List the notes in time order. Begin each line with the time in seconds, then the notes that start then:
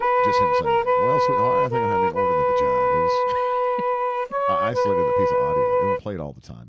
0.00 B4
0.63 A#4
0.84 B4
1.69 A#4
2.13 B4
4.29 C#5
4.72 B4